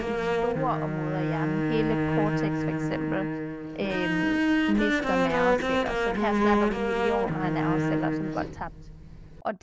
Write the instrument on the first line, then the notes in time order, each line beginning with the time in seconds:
cello
0.00 A#3
0.55 D#3
3.90 D#4
4.77 D4
5.03 C4
5.30 B3
5.61 C4
5.86 A#3
6.15 G#3
6.72 A#3
7.28 D#3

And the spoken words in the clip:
i store områder af hjernen. Hele cortex for eksempel øh, mister nerveceller. Så her snakker vi millioner af nerveceller, som går tabt. Og